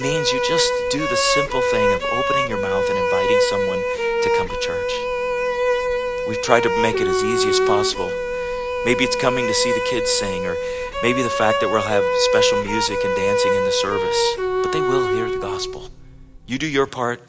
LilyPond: \new Staff \with { instrumentName = "violin" } { \time 4/4 \tempo 4 = 121 b'2 cis''4 b'4 | cis''4 b'2. | ais'4 b'2.~ | b'4 ais'4 fis'2 |
b'1~ | b'2 cis''2 | b'4. ais'8 b'2 | ais'4 fis'2. | }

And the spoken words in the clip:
means you just do the simple thing of opening your mouth and inviting someone to come to church. We've tried to make it as easy as possible. Maybe it's coming to see the kids sing, or maybe the fact that we'll have special music and dancing in the service. But they will hear the gospel. You do your part,